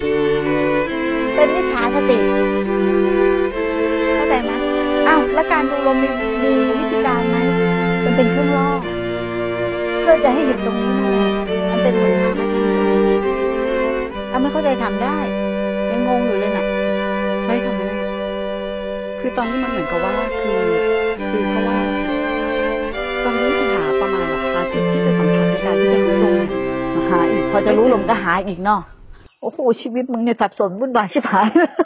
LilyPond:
<<
  \new Staff \with { instrumentName = "violin" } { \time 4/4 \tempo 4 = 68 a'8 b'8 c''4 b'4 g'4 | c''4 d''4 e''2 | f''2 d''2 | dis''4 d''8 c''8 ais'4 c''4 |
d''1~ | d''2 e''4 f''4 | g''2 f''4 e''4 | d''2 c''2 | }
  \new Staff \with { instrumentName = "violin" } { \time 4/4 fis'4 e'8 fis'8 g'4 b'4 | a'4 g'2 a'4~ | a'2 f'2 | g'4 a'4 g'4. fis'8 |
b'1~ | b'2 c''2 | b'4 c''4 d''4 c''4~ | c''4 b'4 g'2 | }
  \new Staff \with { instrumentName = "viola" } { \time 4/4 d'4 c'4 d'4 f'4 | e'4 d'4 c'2~ | c'2 ais2~ | ais4 a4 d'4 c'4 |
g'1~ | g'2. a'4 | d'2 g'2 | a'4 g'8 f'8 e'2 | }
  \new Staff \with { instrumentName = "cello" } { \time 4/4 d4 a4 g2 | a4 b4 c'4 a4 | f2 ais,4 ais8 a8 | g4 fis4 g4 a4 |
g1~ | g2 c'8 b8 a4 | g4 a4 b4 c'4 | f4 g4 c2 | }
>>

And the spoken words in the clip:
เป็นมิจฉาสติเข้าใจไหมอ้าวแล้วการดูลมมีมีวิธีการไหมมันเป็นเครื่องล่อเพื่อจะให้เห็นตรงนี้นั่นแหละมันเป็นหนทางและทางเดินเอาไม่เข้าใจทำได้ยังงงอยู่เลยน่ะใช่ค่ะแม่คือตอนนี้มันเหมือนกับว่าคือคือเขาว่าตอนนี้อีหาประมาณแบบหาจุดที่จะสัมผัสในการที่จะรู้ลมเนี่ยหาอีก พอจะรู้ไม่เจอลมก็หาอีกเนาะโอ้โหชีวิตมึงเนี่ยสับสนวุ่นวายชิบหาย